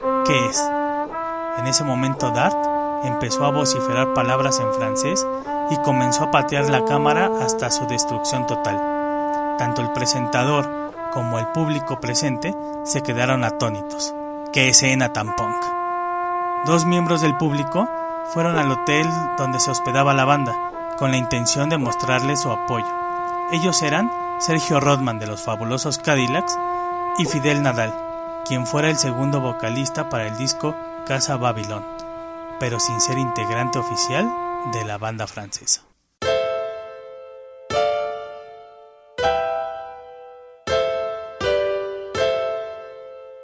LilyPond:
\new Staff \with { instrumentName = "trombone" } { \time 4/4 \tempo 4 = 55 c'8 d'8 e'4 d'4 c'4~ | c'4 d'4 a4 d'4~ | d'2 e'4 d'4~ | d'2 f'2 |
e'4 f'2 e'4 | f'2. e'4 | f'4 e'2.~ | e'2 f'2 | }